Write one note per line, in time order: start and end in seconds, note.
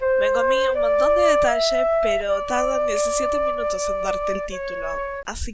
0.00 0.74 C5
0.74 1.47 D5
1.47 2.22 E5
2.26 4.49 D5
4.49 5.23 C#5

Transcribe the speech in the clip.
Me comí un montón de detalle, pero tardan 17 minutos en darte el título, así